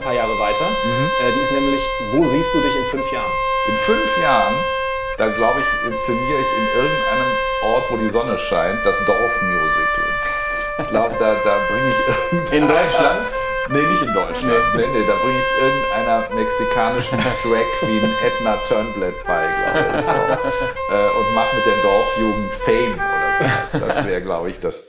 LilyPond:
\new Staff \with { instrumentName = "oboe" } { \time 4/4 \tempo 4 = 81 c''2. b'4 | c''2. d''4 | c''2. d''4~ | d''2. c''4~ |
c''4 b'4 c''8 d''8 e''16 b16 d''8 | c''2 b'4 c''4~ | c''2 g'4 a'8 b'8 | c''2~ c''8 b'8 g'4 | }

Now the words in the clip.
paar Jahre weiter. Äh, die ist nämlich, wo siehst du dich in fünf Jahren? In fünf Jahren, da glaube ich, inszeniere ich in irgendeinem Ort, wo die Sonne scheint, das Dorfmusical. Ich glaube, da, da bringe ich irgendein In Deutschland? Nee, nicht in Deutschland. Nee, nee, da bringe ich irgendeiner mexikanischen Drag Queen Edna Turnblad bei, glaube ich. So. Äh, und mache mit der Dorfjugend Fame oder sowas. Das wäre, glaube ich, das